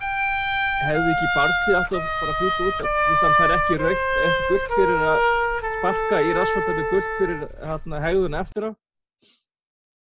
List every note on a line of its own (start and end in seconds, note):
0.00 0.93 G5
0.93 1.87 F5
1.92 2.83 D#5
2.83 3.76 D5
3.78 4.69 C5
4.69 5.62 A#4
5.62 7.49 A4